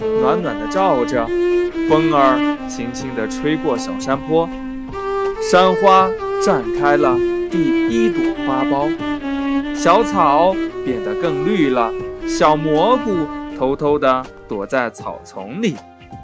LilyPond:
\new Staff \with { instrumentName = "viola" } { \time 4/4 \tempo 4 = 140 a4 d'2 f'4 | e'4 d'4 c'2~ | c'2.~ c'8 g'8~ | g'8 a'2 g'4 f'8~ |
f'4. e'4 f'8 e'8 d'8~ | d'8 e'8 d'8 cis'4 d'4.~ | d'8 e'8 fis'2.~ | fis'8 e'8 d'2. | }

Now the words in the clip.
暖暖的照着，风儿轻轻地吹过小山坡，山花绽开了第一朵花苞，小草变得更绿了，小蘑菇偷偷地躲在草丛里。